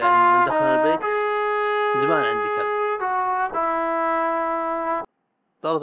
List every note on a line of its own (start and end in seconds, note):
0.01 0.50 F4
0.50 1.00 D#4
1.01 3.00 G#4
3.00 3.50 F#4
3.53 5.04 E4